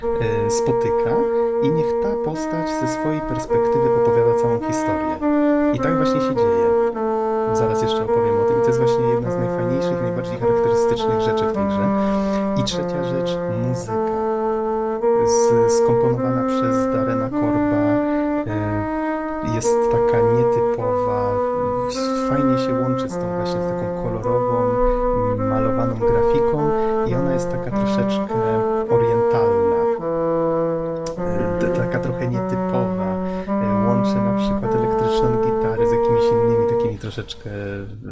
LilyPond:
\new Staff \with { instrumentName = "bassoon" } { \time 4/4 \tempo 4 = 52 ais2 dis'4 ais4 | dis'8 d'8 c'8 ais8 a4 ais4 | f4 ais8 a8 g4 f4 | a4 ais4 c'4 d'4 |
dis'4 ais4 b4 c'4 | f4 b4 c'8 ais8 a8 f8 | g8 a8 ais4 e4 f4 | fis4 g4 a4 ais4 | }